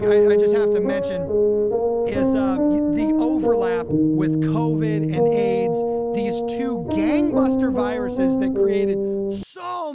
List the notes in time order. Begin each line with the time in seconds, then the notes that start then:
0.00 G#3
0.84 C#4
1.27 G#3
1.70 A#3
2.14 C4
2.56 D4
2.98 D#4
3.43 A#3
3.89 D#3
5.14 A#3
6.88 D#4
7.08 D4
7.32 C4
7.73 B3
8.16 C4
8.54 G3